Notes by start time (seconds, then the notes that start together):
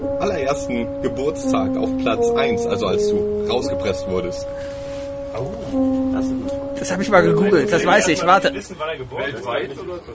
0.00 C#4
1.43 C4
2.14 A#3
2.86 G#3
3.61 C#4
5.71 C4
6.42 C#4
7.16 G#3
7.86 C#4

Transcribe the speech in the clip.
allerersten Geburtstag auf Platz 1, also als du rausgepresst wurdest? Oh, das ist eine gute Frage. Das habe ich mal gegoogelt, das weiß ich. Warte. Wissen, wann er geboren ist?